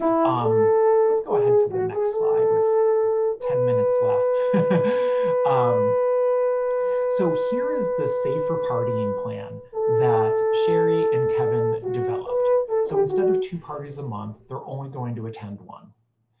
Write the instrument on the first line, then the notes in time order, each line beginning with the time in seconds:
horn
0.00 E4
0.41 A4
1.28 G#4
1.70 F#4
1.92 G#4
2.12 A4
3.40 B4
9.73 A4
11.82 F#4
12.26 B4
12.68 A4
12.92 G4
13.09 F#4